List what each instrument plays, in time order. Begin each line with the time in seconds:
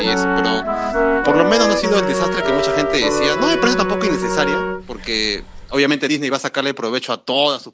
0.00 bassoon F#3, clarinet C#4, oboe F#4, flute A4
0.60 bassoon G#3, clarinet B3, oboe E4, flute E5
0.92 bassoon A#3, clarinet C#4, oboe F#4
1.21 bassoon B3, clarinet D4, flute D5
1.49 clarinet E4, oboe G#4
1.79 bassoon F#3, clarinet F#4, oboe A#4, flute C#5
2.39 bassoon C#3, clarinet G4, flute E5
2.98 bassoon D3, clarinet F#4, oboe B4, flute D5
3.30 bassoon E3, flute C#5
3.60 bassoon F#3
4.20 oboe A#4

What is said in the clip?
y eso, pero por lo menos no ha sido el desastre que mucha gente decía. No me parece tampoco innecesaria, porque obviamente Disney va a sacarle provecho a todas sus